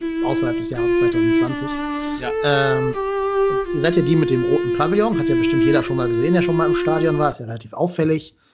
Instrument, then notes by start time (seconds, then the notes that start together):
viola
0.01 E4
0.76 F4
1.13 E4
1.47 D4
2.22 A4
2.93 G4
3.65 F4
5.12 E4
5.84 F4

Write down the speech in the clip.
außerhalb des Jahres 2020. Ja. Ähm, ihr seid ja die mit dem roten Pavillon, hat ja bestimmt jeder schon mal gesehen, der schon mal im Stadion war, ist ja relativ auffällig